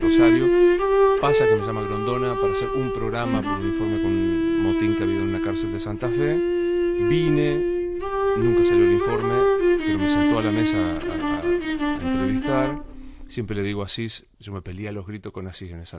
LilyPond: \new Staff \with { instrumentName = "viola" } { \time 4/4 \tempo 4 = 150 e'4 f'4 g'4 a'4 | g'1 | c'8 d'8 e'2.~ | e'2. f'4~ |
f'1 | g'4 f'4. g'16 gis'16 g'4 | f'8 dis'8 d'4 dis'4. f'16 dis'16 | d'8 f'8 dis'8 d'8 c'4 d'4 | }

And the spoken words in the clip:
Rosario. Pasa que me llama Grondona para hacer un programa por un informe con un motín que ha habido en una cárcel de Santa Fe. Vine, nunca salió el informe, pero me sentó a la mesa a, a- a entrevistar. Siempre le digo a Asís, yo me peleé a los gritos con Asís en esa